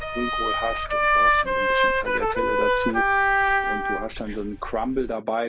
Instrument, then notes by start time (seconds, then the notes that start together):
oboe
0.00 D#5
0.89 D5
1.45 C5
2.05 B4
2.20 A4
2.34 B4
2.93 G4